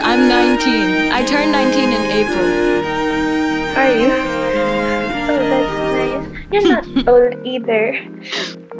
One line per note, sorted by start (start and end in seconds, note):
0.00 0.55 D4
0.00 0.58 F4
0.00 1.14 A#4
0.00 0.57 G#5
0.55 1.12 D#4
0.55 2.27 D#4
0.55 1.12 G5
1.12 2.27 G#3
1.12 2.29 C5
1.12 2.82 G#5
2.27 2.83 D4
2.27 2.83 F4
2.27 3.98 A#4
2.83 3.68 D#4
2.83 5.11 D#4
2.83 4.53 G5
3.72 3.98 D4
3.98 4.25 C4
3.98 5.11 C5
4.25 4.52 A#3
4.52 5.08 G#3
4.52 5.39 F5
5.12 5.67 A#3
5.12 5.68 D4
5.12 6.25 A#4
5.39 6.24 D#5
5.67 6.23 D#3
5.67 6.25 G4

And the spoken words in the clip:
I'm 19. I turned 19 in April. Are you? Oh, that's nice. You're not old either.